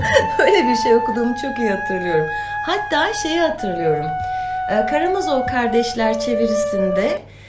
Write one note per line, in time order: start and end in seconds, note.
0.00 1.13 A5
1.13 3.53 G#5
3.56 5.96 F#5
5.97 7.17 D5